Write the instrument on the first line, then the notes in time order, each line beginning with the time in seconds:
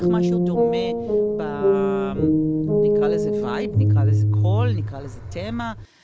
tuba
0.00 F3
0.54 A#3
1.07 G#3
1.60 G3
2.18 D#3
2.67 G#3
3.74 G#2